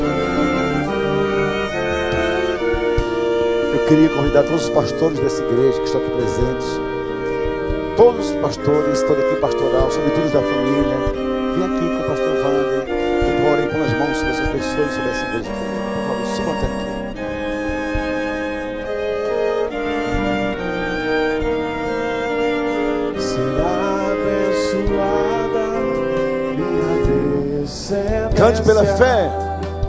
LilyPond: <<
  \new Staff \with { instrumentName = "violin" } { \time 4/4 \tempo 4 = 70 f''4 dis''2 d''4~ | d''2 ais'2~ | ais'2 c''4 d''4~ | d''4 dis''2 f''4 |
g''4 gis''4 ais''2 | gis''2 dis''4 f''4 | g''4 f''2 dis''4 | c''4 ais'4 c''4 gis'4 | }
  \new Staff \with { instrumentName = "clarinet" } { \time 4/4 a'4 ais'4 c''4 ais'4~ | ais'4. gis'8 g'2~ | g'2 gis'2 | g'2 c''4 ais'4~ |
ais'4 c''4 cis''2 | c''2. ais'4~ | ais'4. c''8 ais'8 gis'8 g'4 | gis'4 g'2 f'4 | }
  \new Staff \with { instrumentName = "viola" } { \time 4/4 c'4 g'4 f'2~ | f'2 dis'2~ | dis'2. f'8 dis'8 | d'4 c'4 g'4 f'4 |
dis'2 ais2 | dis'2 gis'4 d'4 | dis'2 d'4 dis'4~ | dis'2 c'2 | }
  \new Staff \with { instrumentName = "bassoon" } { \time 4/4 f4 g4 a4 ais4~ | ais4 ais,4 dis2~ | dis4 dis'8 d'8 c'4 ais4 | b4 c'2 d'4 |
dis'4 c'4 g2 | gis2~ gis8 ais8 gis8 g8 | f8 dis8 ais2 c'4 | gis4 dis4 e4 f4 | }
>>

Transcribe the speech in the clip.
Eu queria convidar todos os pastores dessa igreja que estão aqui presentes, todos os pastores, toda a equipe pastoral, sobretudo os da família, vem aqui com o pastor Wander. A gente vai orar impor as mãos sobre essas pessoas e sobre essa igreja querida. Por favor, subam até aqui. Será abençoada minha descendência. Cante pela fé.